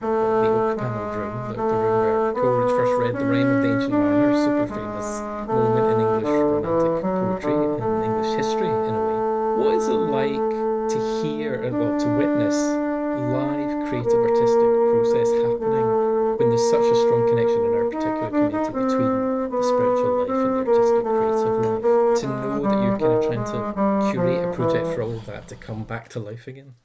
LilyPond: \new Staff \with { instrumentName = "bassoon" } { \time 4/4 \tempo 4 = 77 a4 gis4 a4 b4 | cis'4 d'4 gis4 a4 | d8 e8 fis8 d8 a2~ | a2. d'4~ |
d'2 ais2 | a4 ais2 dis'8 d'16 dis'16 | c'4 b4 c'8 ais8 a4 | ais8 gis8 g8 dis8 gis8 g8 f8 e8 | }